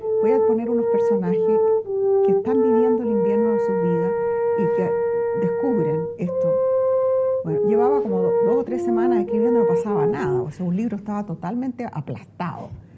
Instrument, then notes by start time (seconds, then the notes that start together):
horn
0.00 A4
0.62 A#4
1.23 A4
1.84 G4
2.44 A4
3.02 A#4
6.25 C5
7.46 G#4
8.06 A#4
8.67 F4
9.27 A#4
9.86 G#4
10.17 F#4